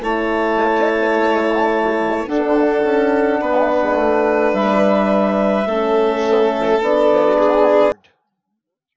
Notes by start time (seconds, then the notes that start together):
0.00 A3 E4 C#5 A5
2.26 D4 A4 F#5
2.83 C#4
3.40 B3 B4
3.96 A3
4.53 G3 E5
5.65 A3 C#4 A4
6.81 B3 D4 D5
7.37 G#4